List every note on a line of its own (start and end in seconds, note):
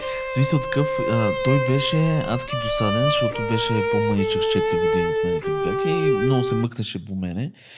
0.00 2.48 C5
2.48 3.31 D5
3.33 4.16 A#4
4.16 5.41 A4
5.42 6.64 G4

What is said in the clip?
В смисъл такъв, а, той беше адски досаден, защото беше по-мъничък с 4 години от мене като бях и много се мъкнеше по мене.